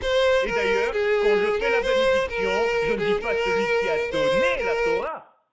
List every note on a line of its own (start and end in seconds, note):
0.01 0.46 C5
0.46 0.92 A#4
0.92 1.60 G#4
1.60 1.82 A#4
1.82 2.28 C5
2.29 2.97 A#4
2.98 3.21 G#4
3.21 4.11 A#4
4.11 4.57 C5
4.57 5.03 A#4